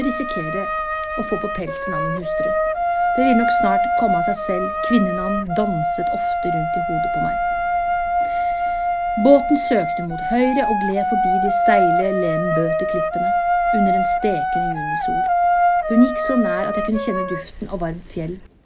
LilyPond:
\new Staff \with { instrumentName = "flute" } { \time 4/4 \tempo 4 = 110 dis''2. cis''4 | dis''4 f''2. | dis''2 f''2~ | f''1~ |
f''2~ f''8 fis''8 gis''4 | fis''4 f''4 dis''2 | f''2 fis''4 gis''8 fis''8 | f''4 dis''2 cis''4 | }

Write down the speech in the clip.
å risikere å få på pelsen av min hustru. Det ville nok snart komme av seg selv, kvinnenavn danset ofte rundt i hodet på meg. Båten søkte mot høyre og gled forbi de steile Lembøte-klippene under en stekende junisol. Hun gikk så nær at jeg kunne kjenne duften av varmt fjell